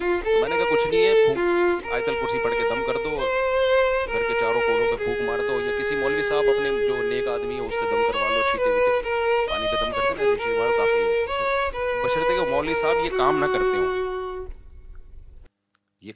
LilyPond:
\new Staff \with { instrumentName = "violin" } { \time 4/4 \tempo 4 = 133 f'8 a'8 ais'4 a'4 f'4 | ais'2. c''4~ | c''4 ais'2 gis'4~ | gis'1~ |
gis'4 ais'4 cis''4 b'4 | ais'4 dis''4 cis''8 gis'8 ais'4~ | ais'4 cis''4 b'2 | ais'4 fis'2. | }